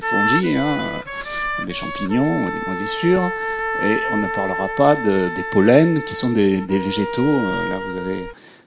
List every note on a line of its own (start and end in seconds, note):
0.01 0.42 A4
0.42 1.05 B4
1.05 1.24 C#5
1.24 1.66 D5
1.69 2.09 C#5
2.09 6.67 A4
6.69 8.34 A#4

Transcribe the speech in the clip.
fongies, hein, des champignons, des moisissures. Et on ne parlera pas des pollens qui sont des, végétaux. Là, vous avez